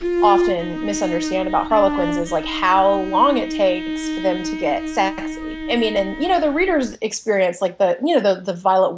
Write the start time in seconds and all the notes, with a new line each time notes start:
0.02 F4
0.58 D#4
1.70 D4
2.25 D#4